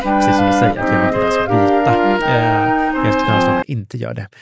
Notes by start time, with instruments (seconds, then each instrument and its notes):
0.00 bassoon G3, clarinet D4, oboe B4, flute G5
0.37 flute F5
0.76 bassoon C4, clarinet D#4, oboe G4, flute D#5
1.11 clarinet G#4, oboe C5
1.45 bassoon D4, clarinet G4, oboe A#4, flute F5
1.86 clarinet F4
2.18 bassoon D#4, clarinet D#4, flute G5
2.93 bassoon C4, oboe C5, flute G#5
3.27 bassoon F3, clarinet C4